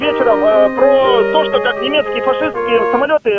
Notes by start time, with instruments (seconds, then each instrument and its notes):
0.00 tuba D#4, trombone G4, horn A#4, trumpet D#5
0.27 tuba D4
0.48 tuba C4, horn C5
0.76 trombone G#4
1.00 tuba G3, trombone A#4, horn C#5
1.51 tuba G#3, trombone G#4
1.76 trombone G4
2.03 trombone G#4, horn C5
2.53 tuba A#3, trombone F4, horn A#4, trumpet C#5